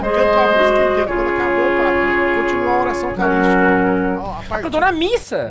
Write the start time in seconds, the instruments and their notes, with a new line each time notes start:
0.00 bassoon G#3, clarinet G#4, oboe C5, flute D#5
0.54 clarinet F#4
1.06 bassoon C#3, clarinet F4, oboe G#4, flute C#5
3.15 bassoon F#3, clarinet C#4, oboe F#4, flute A#4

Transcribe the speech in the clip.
Cantou a música inteira. Quando acabou, o padre continuou a oração eucarística. A, a parte... Cantou na missa.